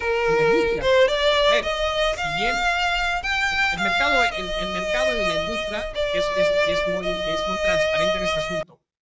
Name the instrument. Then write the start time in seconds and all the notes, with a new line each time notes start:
violin
0.00 A#4
0.81 C5
1.07 D5
1.62 D#5
2.17 F5
3.22 G5
3.77 F5
4.31 D#5
5.94 D5
7.02 D#5